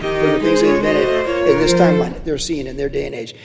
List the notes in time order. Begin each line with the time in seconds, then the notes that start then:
0.00 D#3 D#4 G4 D#5
0.39 G#3 G#4 C5
0.60 F4 C#5
0.80 F#4 C5 D#5
1.04 A3
1.25 A#3 F4 C#5
1.46 A#2 A#4
1.64 F3 C5
1.89 A4